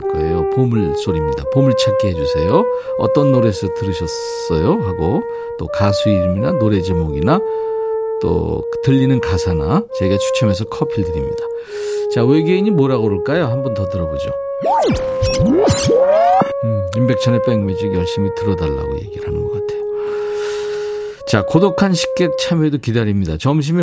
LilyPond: \new Staff \with { instrumentName = "horn" } { \time 4/4 \tempo 4 = 85 g'4 gis'8 ais'8 c''4 b'4 | c''4 ais'2. | d''4 c''8 ais'8 a'2 | ais'2 c''4 ais'4~ |
ais'8 gis'2~ gis'8 cis''4~ | cis''4 c''4 cis''2 | c''4 ais'2 gis'4~ | gis'2 cis''4 c''4 | }